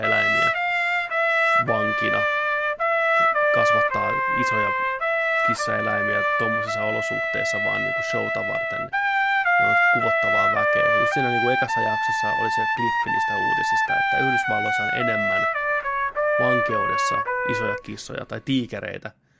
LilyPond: \new Staff \with { instrumentName = "trumpet" } { \time 4/4 \tempo 4 = 108 e''4 f''4 e''4 d''4~ | d''4 e''4 d''4 c''4~ | c''4 e''4 d''2 | e''1 |
g''4 f''4 e''4 d''4 | g''4 a''2 ais''8 a''8~ | a''4 g''4 fis''4 e''4 | d''8 cis''8 d''4 cis''4 b'4 | }